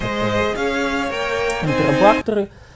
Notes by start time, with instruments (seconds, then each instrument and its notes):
0.00 cello G#3, viola G#4, violin C5 D#5
0.55 cello C#4, violin C#5 F5
1.09 cello A#3, viola A#4, violin G5
1.65 cello C4, viola D#4, violin C5 G#5